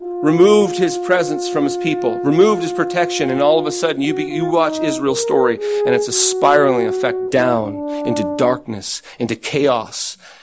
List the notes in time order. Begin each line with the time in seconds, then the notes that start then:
0.00 F4
4.04 F#4
4.29 F4
4.53 D#4
5.06 A#4
5.56 G#4
6.07 F#4
7.35 E4
7.63 D4